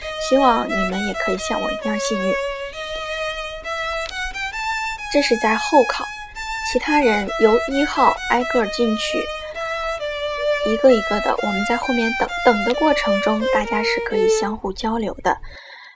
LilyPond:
\new Staff \with { instrumentName = "violin" } { \time 4/4 \tempo 4 = 132 dis''4. e''8 fis''8 e''8 dis''4 | cis''2 dis''2 | e''4 fis''8 g''8 a''4 gis''4~ | gis''2 a''4 gis''8 fis''8 |
e''4 fis''8 e''8 fis''8 e''8 dis''4~ | dis''4 e''4 d''2 | e''4 f''4 g''4 f''4 | d''4. c''8 ais'4 a'4 | }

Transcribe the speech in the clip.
希望你们也可以像我一样幸运。这是在候考，其他人由一号挨个进去，一个一个的，我们在后面等。等的过程中，大家是可以相互交流的。